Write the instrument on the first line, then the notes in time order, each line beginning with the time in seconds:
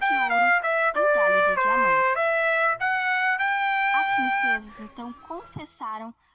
trumpet
0.00 G5
0.30 F5
0.62 E5
0.94 D5
1.56 C5
2.15 E5
2.79 F#5
3.38 G5